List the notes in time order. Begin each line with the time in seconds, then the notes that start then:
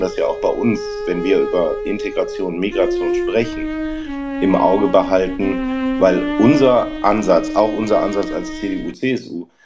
0.00 G#4
2.70 F4
3.38 D#4
4.06 C#4
5.40 C4
6.06 D4
6.76 D#4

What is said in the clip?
das ja auch bei uns, wenn wir über Integration, Migration sprechen, im Auge behalten, weil unser Ansatz, auch unser Ansatz als CDU, CSU,